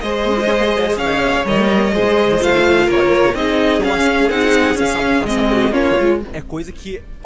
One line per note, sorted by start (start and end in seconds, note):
0.00 0.96 G#3
0.00 1.46 G#4
0.00 0.98 C5
0.00 0.95 D#5
0.96 1.44 C#4
0.96 1.93 C#5
0.96 1.45 F5
1.44 1.92 G3
1.44 1.92 A#4
1.44 2.42 D#5
1.92 2.40 G#3
1.92 2.39 G#4
1.92 2.86 C5
2.39 2.87 A3
2.39 3.34 F4
2.39 2.90 F5
2.86 3.34 A#3
2.86 3.33 A#4
2.86 3.35 C#5
3.34 3.81 C4
3.34 3.80 D#4
3.34 5.51 G#4
3.34 3.82 D#5
3.80 4.28 C#4
3.80 4.29 C#4
3.80 4.29 F5
4.29 4.75 C4
4.29 4.75 D#4
4.29 4.77 F#5
4.75 5.23 C#4
4.75 5.25 F5
5.24 5.71 G#3
5.24 5.71 C4
5.24 5.73 D#5
5.51 5.72 F#4
5.71 5.95 A#3
5.71 5.95 C#4
5.71 6.19 F4
5.71 6.21 C#5
5.96 6.24 G#3
5.96 6.20 F4